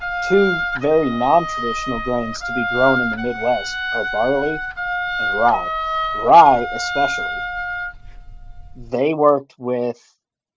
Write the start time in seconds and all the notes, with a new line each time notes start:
0.00 F5
0.80 D#5
2.40 F5
3.17 F#5
4.76 F5
5.52 D#5
6.35 F5